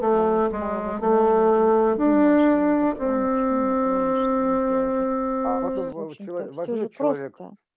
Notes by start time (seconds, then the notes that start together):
0.00 A3
0.51 G#3
1.00 A3
1.96 D4
2.98 C4